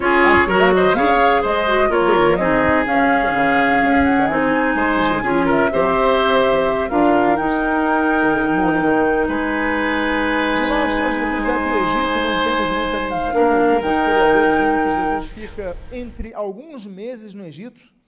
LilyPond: <<
  \new Staff \with { instrumentName = "flute" } { \time 4/4 \tempo 4 = 126 cis''4. dis''8 f''4 dis''4 | cis''4 dis''4 f''2~ | f''8 fis''8 gis''2~ gis''8 e''8~ | e''2~ e''8 f''4 g''8~ |
g''2.~ g''8 gis''8~ | gis''1~ | gis''2.~ gis''8 f''8~ | f''4 g''2. | }
  \new Staff \with { instrumentName = "oboe" } { \time 4/4 gis'4 ais'8 c''8 cis''4 c''4 | ais'4 gis'2.~ | gis'2 c''4 gis'8 ais'8 | c''2~ c''8 ais'4.~ |
ais'2.~ ais'8 b'8~ | b'1 | c''1 | ais'1 | }
  \new Staff \with { instrumentName = "clarinet" } { \time 4/4 f'4 fis'4 gis'4. fis'8 | f'4 dis'4 cis'2~ | cis'4 dis'2 f'4 | g'2~ g'8 f'4 dis'8~ |
dis'1~ | dis'1~ | dis'1 | d'4 dis'2. | }
  \new Staff \with { instrumentName = "bassoon" } { \time 4/4 cis'4 fis4 cis4 gis4 | ais4 c'4 cis'4 cis4 | cis'4 c'4 gis4 cis'4 | c'2~ c'8 d'4 dis'8~ |
dis'2~ dis'8 dis4 gis8~ | gis1~ | gis1 | ais4 dis2. | }
>>